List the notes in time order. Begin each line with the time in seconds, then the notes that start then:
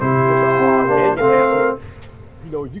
0.00 C3 E4 G4 C5
0.58 C4
0.87 A#3 D4
1.16 A3 C4 C5 F5
1.48 A#4